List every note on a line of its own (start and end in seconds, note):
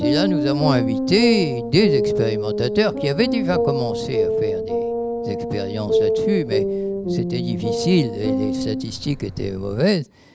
0.00 0.59 D4
0.59 1.16 C4
1.16 1.75 A#3
1.77 2.94 G#3
2.94 3.21 C#4
3.21 3.51 C4
3.52 4.11 A#3
4.11 4.67 A3
4.67 5.85 A#3
5.87 6.45 A3
6.49 7.04 G3
7.04 7.62 F3
7.62 8.21 A#3
8.23 8.82 C4